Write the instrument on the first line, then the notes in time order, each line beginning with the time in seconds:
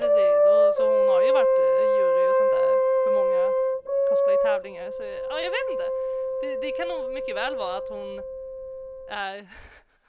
horn
0.00 D5
0.76 C5
3.85 C#5
4.62 C5